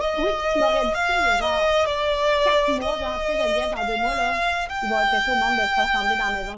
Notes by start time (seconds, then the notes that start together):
0.00 D#5
0.94 F5
1.41 D#5
1.85 D5
2.81 D#5
3.75 F5
4.68 G5